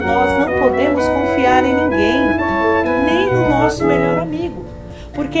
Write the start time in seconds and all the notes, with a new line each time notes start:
0.00 F#3 C#4 A#4 F#5
0.45 B3 F#4 D#5
0.72 C#4 E5
0.94 D#4 B4 F#5
1.17 C#4 E4
1.42 D#4 F#4
1.64 B3 D#4
1.89 E4 G#5
2.12 D#4
2.37 C#4 C#5 A5
2.60 A3
2.83 B3 B4 G#5
3.27 B2 D#4 F#5
3.58 A4
3.76 E3 B3 G#4 E5